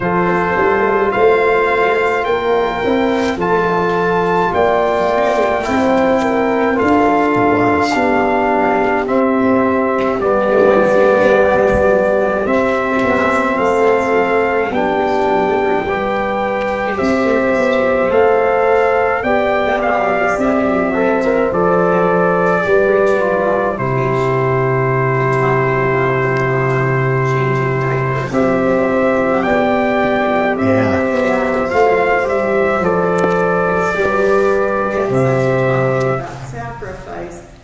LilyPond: <<
  \new Staff \with { instrumentName = "trumpet" } { \time 4/4 \tempo 4 = 53 c''4 f''4 g''4 a''4 | g''2 f''2 | e''4 d''2 e''4 | f''4 g''2 e''4 |
f''4 g''8 f''8 e''4 d''4~ | d''4 c''2.~ | c''4 e''4 g''4 e''4 | f''8 e''8 d''2 e''4 | }
  \new Staff \with { instrumentName = "horn" } { \time 4/4 a'4 c''4 ais'4 a'4 | d''4 c''8 ais'8 a'4 g'4~ | g'1 | a'4 g'4 b'4 c''4~ |
c''4 d''4. c''4. | b'4 g'2.~ | g'4 c''4 d''4 c''4~ | c''2 b'4 c''4 | }
  \new Staff \with { instrumentName = "trombone" } { \time 4/4 f'2~ f'8 e'8 f'4~ | f'4 e'4 f'4 d'4 | c'4 b2 c'4~ | c'4 d'4 g'2 |
a'4 g'4. a'16 ais'16 a'4 | g'8 f'8 e'2.~ | e'4 g'2. | f'8 g'8 a'4 g'2 | }
  \new Staff \with { instrumentName = "tuba" } { \time 4/4 f8 g8 a4 ais8 c'8 f4 | ais4 c'4 d'4 b4 | c'4 g2 c'8 b8 | a4 b4 g4 c'8 b8 |
a4 b4 c'4 f4 | g4 c2.~ | c4 c'4 b4 c'8 b8 | a8 g8 f4 g4 c4 | }
>>